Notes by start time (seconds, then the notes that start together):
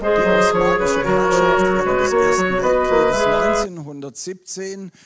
0.00 G#3 G#4 C5 D#5
0.23 F#3
0.52 F3 C#5
0.79 C#3 B4
1.03 F#3 F#4 A#4
1.28 F3
1.58 F#3
1.85 G#3 B4
2.09 A#3 C#5
2.36 F#3
2.61 B3 B4 D#5
2.90 A#3
3.12 G#3 G#4 E5